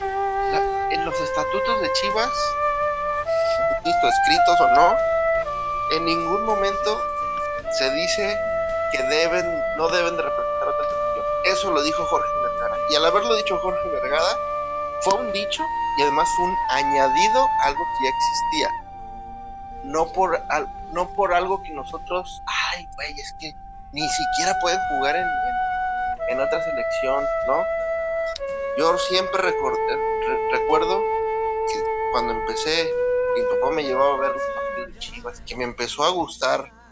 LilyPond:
\new Staff \with { instrumentName = "flute" } { \time 4/4 \tempo 4 = 55 g'4 c''4 d''4 e''8 f''16 g''16 | f''8 e''8 d''2 e''4~ | e''4 d''2.~ | d''2~ d''16 ais''4 a''8.~ |
a''16 ais''4 g''2~ g''8.~ | g''2 fis''2 | e''2 cis''4 a'4~ | a'2 b'4 cis''4 | }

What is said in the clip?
en los estatutos de Chivas escritos o no, en ningún momento se dice que deben, no deben de representar otra selección. Eso lo dijo Jorge Vergara. Y al haberlo dicho Jorge Vergara, fue un dicho y además fue un añadido a algo que ya existía. No por, no por algo que nosotros, ay, güey, es que ni siquiera pueden jugar en, en otra selección, ¿no? Yo siempre recuerdo que cuando empecé, mi papá me llevaba a ver los partidos de Chivas, que me empezó a gustar